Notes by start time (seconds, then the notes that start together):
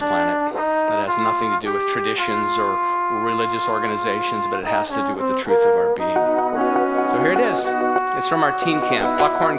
0.00 D4
0.57 D#4
1.07 F4
1.66 G4
2.17 F4
4.65 D#4
4.89 C#4
5.17 C4
5.47 A#3
5.98 D#4
6.55 C#4
7.63 F#4
9.01 E4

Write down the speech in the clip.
planet. It has nothing to do with traditions or religious organizations, but it has to do with the truth of our being. So here it is. It's from our teen camp, Buckhorn